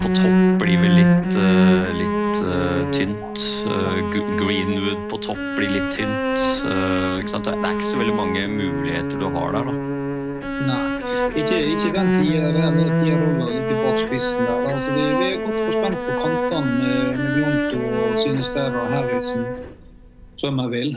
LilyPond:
\new Staff \with { instrumentName = "cello" } { \time 4/4 \tempo 4 = 98 fis4 f4 fis4 gis4 | cis4 gis2.~ | gis8. cis'4 c'4 cis'4 gis16~ | gis4.~ gis16 cis2~ cis16~ |
cis4 cis'4 b8 a8 gis8 fis8 | e2 a4 b4 | c'4 a4 b4 cis'4 | d'4 a4 b2 | }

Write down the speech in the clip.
på topp blir vel litt, uh, litt tynt. Greenwood på topp blir litt tynt. Det er ikke så veldig mange muligheter du har der. da. Nei, ikke, ikke den tierrolla ligger bak spissen der. Altså, vi, vi, er godt forspent på kantene med, med og Sinisterra, Harrison, Summerville.